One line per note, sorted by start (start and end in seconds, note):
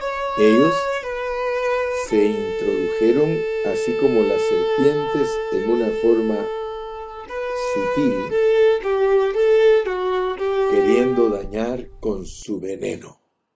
0.00 1.03 C#5
1.03 2.06 B4
2.09 7.26 A4
7.28 8.29 B4
8.29 8.81 A4
8.83 9.34 G4
9.34 9.86 A4
9.86 10.37 F#4
10.38 11.41 G4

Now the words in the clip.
ellos se introdujeron así como las serpientes en una forma sutil, queriendo dañar con su veneno.